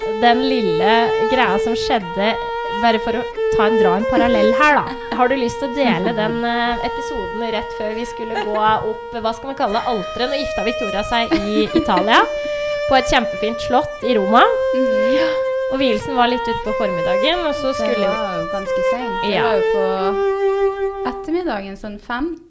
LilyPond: \new Staff \with { instrumentName = "violin" } { \time 4/4 \tempo 4 = 90 a'2. ais'4~ | ais'4 a'4 c''4 ais'4~ | ais'1~ | ais'2~ ais'8 dis''4.~ |
dis''4. d''2~ d''8~ | d''4 c''2. | ais'4 c''4 d''2 | c''8 ais'8 a'4 g'2 | }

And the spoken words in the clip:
den lille greia som skjedde, bare for å ta en, dra en parallell her, da? Har du lyst til å dele den eh, episoden rett før vi skulle gå opp Hva skal man kalle det? Alteret? Nå gifta Victoria seg i Italia. På et kjempefint slott i Roma. Og vielsen var litt utpå formiddagen, og så Det skulle vi var jo ganske seint. Det Ja. var jo på ettermiddagen, sånn fem.